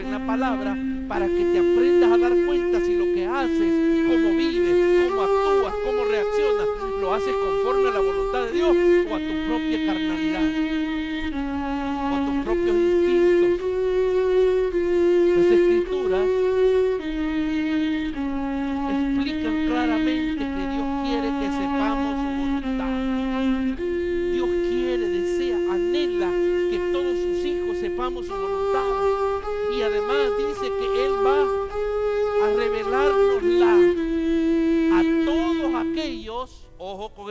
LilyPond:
\new Staff \with { instrumentName = "viola" } { \time 4/4 \tempo 4 = 53 c'4 f'2 e'4 | f'8 g'8 gis'4 g'4. f'8 | dis'2 cis'4 f'4 | fis'4 f'4 fis'4 dis'4 |
cis'4 dis'4 cis'2 | c'4 f'2.~ | f'4 g'4 gis'4 g'4 | gis'4 g'8 f'8 e'2 | }